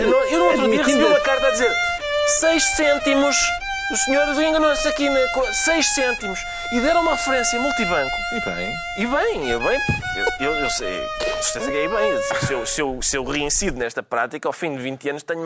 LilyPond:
\new Staff \with { instrumentName = "violin" } { \time 4/4 \tempo 4 = 150 c''2 d''4 dis''4 | f''4 d''4 g''4 f''8 dis''8 | f''4 g''2~ g''8 dis''8~ | dis''8 f''4 g''4 gis''4 f''8~ |
f''1~ | f''2.~ f''8 fis''8 | gis''4 fis''4 f''4 dis''4~ | dis''4 cis''2. | }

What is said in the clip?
Eu no- outro dia admitindo recebi a- uma carta a dizer 6 cêntimos. O senhor enganou-se aqui na 6 cêntimos. E deram uma referência multibanco. E bem. E bem, eu bem, eu, eu, eu sei, com certeza que é bem. Se eu, se, eu, se eu reincido nesta prática, ao fim de 20 anos tenho